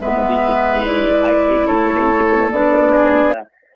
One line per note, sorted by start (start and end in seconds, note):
0.00 1.67 G#3
0.00 0.84 B3
0.00 1.66 B4
0.00 0.84 E5
0.84 2.51 E4
0.84 1.66 D5
1.66 2.51 A3
1.66 2.91 A4
1.66 2.49 C#5
2.50 3.34 B3
2.50 3.34 D4
2.50 3.34 D5
2.94 3.34 G#4